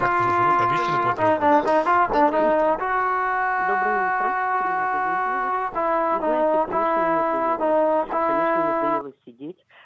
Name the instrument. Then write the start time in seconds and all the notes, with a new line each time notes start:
trombone
0.00 F4
1.17 D#4
1.40 D4
1.65 D#4
1.85 F4
2.12 D4
2.32 D#4
2.79 F#4
5.74 E4
6.20 D#4
6.71 E4
7.59 D#4
8.12 E4